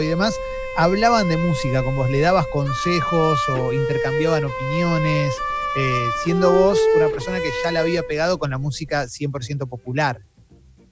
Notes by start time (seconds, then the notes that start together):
0.00 C5
2.67 D5
3.58 A#4
4.48 C5
5.37 D5
6.27 G4
6.70 A4
7.19 B4